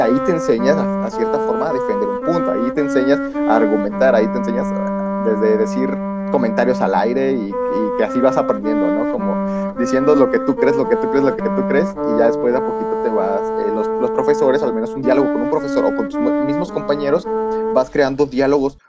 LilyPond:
\new Staff \with { instrumentName = "bassoon" } { \time 4/4 \tempo 4 = 108 c'4 g4 a4 b4 | c'4 cis'4 d'4 g4~ | g1~ | g4. b4 c'4 d'8~ |
d'8 g4 c'4. ais8 a8~ | a8 g4 d4 a4.~ | a2. d'4 | cis'4 d'4 gis4 a4 | }